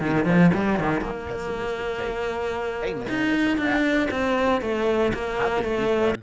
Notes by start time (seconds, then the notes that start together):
0.00 D#3
0.25 F3
0.54 G3
0.79 D#3
1.00 A#3
3.09 D#4
3.57 D4
4.10 C4
4.61 A3
5.14 A#3
5.63 A3